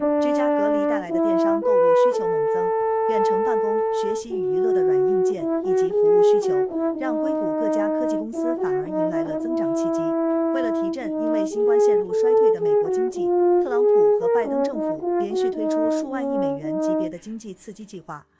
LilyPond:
\new Staff \with { instrumentName = "horn" } { \time 4/4 \tempo 4 = 112 d'2 e'4 b'4 | a'1 | fis'2 e'8 fis'8 gis'4 | fis'8 e'8 dis'2~ dis'8 e'8 |
fis'8 dis'8 e'16 dis'16 e'2~ e'8~ | e'8 dis'4 gis'4 a'4 gis'8 | fis'8 f'4 gis'4 ais'8 cis'8 dis'8 | f'8 fis'8 dis'4 cis'4 dis'4 | }